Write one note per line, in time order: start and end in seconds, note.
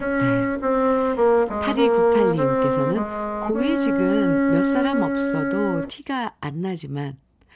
0.00 0.58 C#4
0.61 1.16 C4
1.16 1.45 A#3
1.49 1.76 G#3
1.76 2.35 A#3
2.36 2.94 C4
2.94 3.52 G#3
3.52 5.88 C#4